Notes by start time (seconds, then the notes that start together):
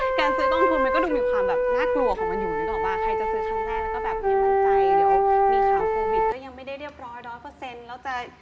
0.00 C5
1.08 B4
2.16 A4
4.22 G4
5.79 A4